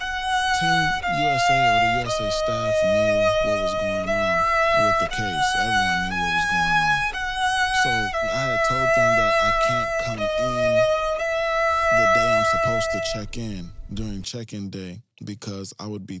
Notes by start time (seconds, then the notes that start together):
0.00 F#5
1.02 F5
2.06 D#5
4.06 E5
5.10 F#5
6.10 G#5
7.13 F#5
8.13 E5
10.17 D#5
11.18 E5